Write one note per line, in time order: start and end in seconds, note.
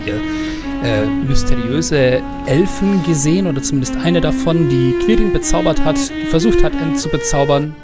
0.00 0.60 D#4
0.62 1.26 C#4
1.26 1.90 B3
1.93 3.84 C#4
3.84 4.48 C4
4.48 5.42 F4
5.42 5.74 D#4
5.74 6.06 C#4
6.09 6.39 D#4
6.39 6.70 F4
6.70 7.02 C#4
7.02 7.65 A#4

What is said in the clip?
ihr äh, mysteriöse Elfen gesehen oder zumindest eine davon, die Quirin bezaubert hat, versucht hat, End zu bezaubern.